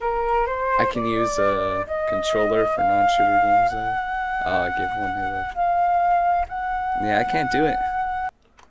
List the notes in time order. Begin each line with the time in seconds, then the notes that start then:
0.00 A#4
0.46 C5
0.94 D5
1.86 D#5
2.77 F5
3.68 F#5
5.53 F5
6.48 F#5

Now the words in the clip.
I can use a controller for non-shooter games though. Oh, I gave one day left. Yeah, I can't do it.